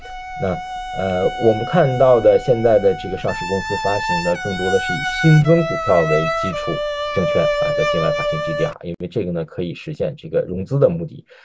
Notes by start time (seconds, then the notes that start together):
0.00 F#5
3.27 A5
4.34 F#5
5.43 E5
6.52 D5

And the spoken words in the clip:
那呃，我们看到的现在的这个上市公司发行的更多的是以新增股票为基础。证券啊，在境外发行 GDR，因为这个呢可以实现这个融资的目的